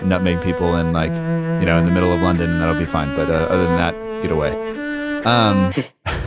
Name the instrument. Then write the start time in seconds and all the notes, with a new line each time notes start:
cello
0.00 B3
0.97 E3
1.88 E4
2.37 D4
2.86 C#4
3.35 B3
3.81 A3
4.75 D4
5.26 C4